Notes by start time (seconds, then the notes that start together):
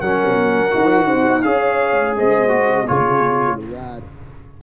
0.00 F#3 C#4 A#4 F#5
0.71 D#4 F#4
1.06 C5
1.42 C#4 G#4 C#5 F5
2.15 G#3 C5 D#5
2.48 F#4
2.85 C#3 F4 G#4 C#5